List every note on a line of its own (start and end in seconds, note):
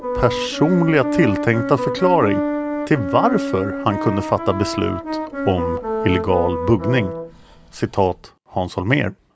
0.00 0.48 B3
0.51 0.99 C#4
1.00 1.48 D4
1.50 1.74 C#4
1.75 1.95 B3
1.95 2.18 C#4
2.18 2.90 D4
2.91 3.87 C#4
3.87 4.35 D#4
4.36 5.04 E4
5.04 5.28 D#4
5.31 5.55 C#4
5.55 5.79 B3
5.81 6.25 A3
6.25 6.73 B3
6.77 7.25 E3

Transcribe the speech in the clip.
personliga tilltänkta förklaring till varför han kunde fatta beslut om illegal buggning. Citat Hans Holmer.